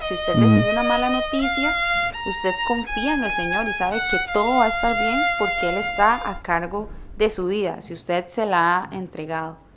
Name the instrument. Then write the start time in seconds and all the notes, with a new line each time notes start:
violin
0.00 D#5
1.40 F5
2.13 A#5
2.86 G#5
3.91 F#5
4.27 F5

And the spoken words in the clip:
Si usted recibe una mala noticia, usted confía en el Señor y sabe que todo va a estar bien porque Él está a cargo de su vida, si usted se la ha entregado.